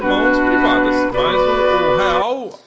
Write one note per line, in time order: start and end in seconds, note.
0.00 1.09 B2
0.00 1.12 D4
0.00 1.12 F#4
0.00 1.11 B4
1.09 2.20 B3
1.09 2.22 F#4
1.09 2.22 B4
1.09 2.22 D5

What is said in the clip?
mãos privadas. Mas o, o real,